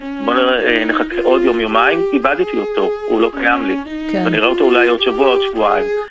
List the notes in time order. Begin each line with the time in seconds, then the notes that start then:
0.00 C#4
0.58 D#4
1.10 F4
1.67 G4
2.22 G#4
3.33 C#4
3.85 D#4
4.42 F4
4.97 G4
5.56 G#4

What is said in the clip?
בוא נראה, אה, נחכה עוד יום-יומיים, איבדתי אותו, הוא לא קיים לי. כן. ואני אראה אותו אולי עוד שבוע, עוד שבועיים.